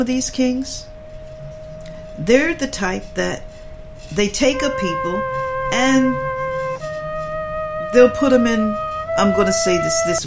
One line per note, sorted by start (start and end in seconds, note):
0.00 4.51 D#5
4.51 6.78 C5
6.79 9.06 D#5
9.06 10.18 E5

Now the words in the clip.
of these kings, they're the type that they take a people and they'll put them in, I'm going to say this this